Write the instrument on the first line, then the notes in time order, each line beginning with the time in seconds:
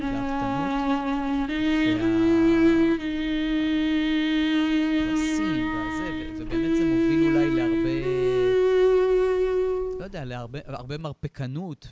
viola
0.00 C#4
1.48 D#4
2.00 E4
2.98 D#4
6.51 E4
8.01 F#4